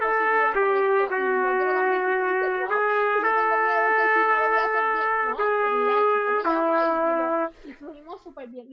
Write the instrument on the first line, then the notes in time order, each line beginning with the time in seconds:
trumpet
0.00 A4
0.55 G4
1.10 F#4
2.69 G#4
3.23 A4
5.38 G#4
6.44 E4